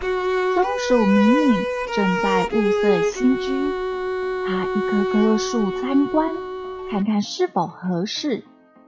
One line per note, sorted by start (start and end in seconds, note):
0.01 0.62 F#4
0.62 1.87 B4
1.87 2.49 A#4
2.50 3.12 G#4
3.15 7.02 F#4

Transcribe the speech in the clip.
松鼠敏敏正在物色新居，它一棵棵树参观，看看是否合适。